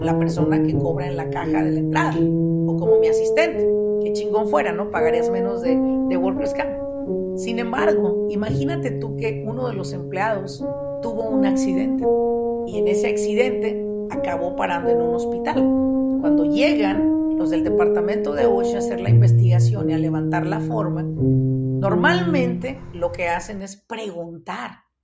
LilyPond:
\new Staff \with { instrumentName = "tuba" } { \time 4/4 \tempo 4 = 85 e8 dis8 cis4 dis4 e4 | a4 gis2 ais4 | c'4 cis'4 fis4 gis4 | cis2. cis'4 |
c'4 ais4 gis2 | cis'4 ais4 c'4 d'4 | dis'4 gis4 ais4 ais,4 | dis2 c4 f4 | }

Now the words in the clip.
la persona que cobra en la caja de la entrada o como mi asistente. Qué chingón fuera, ¿no? Pagarías menos de, de Workers Camp. Sin embargo, imagínate tú que uno de los empleados tuvo un accidente y en ese accidente acabó parando en un hospital. Cuando llegan los del departamento de OSHA a hacer la investigación y a levantar la forma, normalmente lo que hacen es preguntar